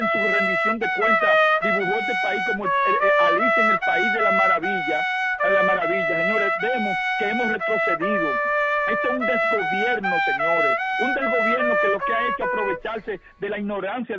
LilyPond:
\new Staff \with { instrumentName = "trumpet" } { \time 4/4 \tempo 4 = 150 e''2 fis''8 e''8 dis''4 | e''8 fis''2 cis''4 d''8~ | d''8 e''4 fis''4 e''4 fis''8~ | fis''4. d''4 e''4.~ |
e''8 fis''2~ fis''8 e''4 | d''2. e''4 | fis''4 g''4 e''4 fis''4 | e''4 d''4 cis''4 b'4 | }